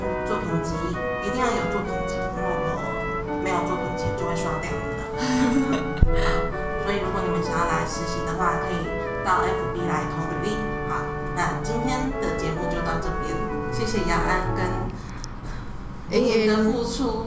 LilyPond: <<
  \new Staff \with { instrumentName = "trumpet" } { \time 4/4 \tempo 4 = 129 b'4. cis''8 dis''4 f''4 | fis''4 d''4 e''4 fis''4~ | fis''4 e''2 fis''4~ | fis''4 e''4 d''4 cis''4 |
b'4 cis''4 d''4 e''8 d''8 | cis''4 d''2.~ | d''4 fis''4 e''4 d''4 | cis''4 b'2 a'4 | }
  \new Staff \with { instrumentName = "horn" } { \time 4/4 fis'4 gis'8 ais'8 b'2 | cis''4 b'4 a'2 | b'2 a'2~ | a'4 gis'4 a'2~ |
a'8 gis'8 a'2 b'4 | a'1~ | a'2~ a'8 g'8 fis'8 gis'8 | a'2 gis'4 e'4 | }
  \new Staff \with { instrumentName = "trombone" } { \time 4/4 dis'4 e'4 fis'4 gis'4 | fis'2 e'4 d'4~ | d'2 cis'4 d'4 | cis'4 b4 fis'4 e'4 |
d'4 e'4 fis'4 e'4~ | e'4 fis'2.~ | fis'4 d'4 cis'4 d'8 e'8 | fis'2 e'8 d'8 cis'4 | }
  \new Staff \with { instrumentName = "tuba" } { \time 4/4 b4 e4 b4 ais8 gis8 | ais4 b4 cis'4 d'4 | b4 g4 a4 d4~ | d4 e4 fis8 gis8 a4 |
b4 cis'4 fis4 gis4 | a4 d2.~ | d2 a4 b4 | fis8 e8 d8 b,8 e4 a,4 | }
>>